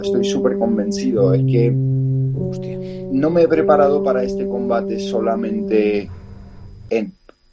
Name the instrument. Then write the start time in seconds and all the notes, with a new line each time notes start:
tuba
0.00 G3
1.16 C3
2.37 F#3
3.52 G3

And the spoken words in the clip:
Estoy súper convencido. Es que Hostia. no me he preparado para este combate solamente en,